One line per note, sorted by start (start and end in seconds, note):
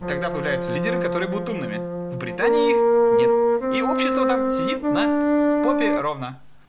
0.00 2.39 F3
2.39 3.59 A#3
3.59 4.79 C4
4.81 6.01 D4